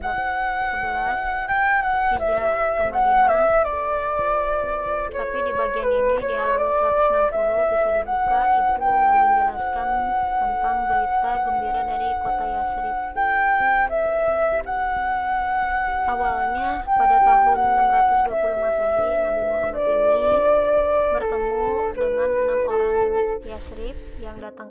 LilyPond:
\new Staff \with { instrumentName = "flute" } { \time 4/4 \tempo 4 = 82 fis''2 g''8 fis''8 e''4 | fis''8 e''8 d''2 cis''4 | b'8 cis''8 d''4 e''4 fis''4 | g''4 fis''2.~ |
fis''2 g''4 e''4 | fis''2. g''4 | fis''4 e''2 d''4~ | d''4 a'4 b'4 a'4 | }